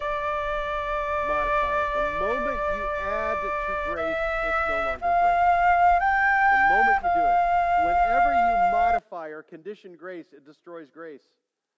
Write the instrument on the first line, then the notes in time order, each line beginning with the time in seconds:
flute
0.00 D5
3.96 E5
5.00 F5
6.00 G5
7.02 F5